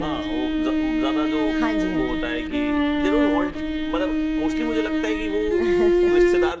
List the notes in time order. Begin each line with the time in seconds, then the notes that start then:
0.00 D#4
2.51 D4
3.54 D#4
5.50 F4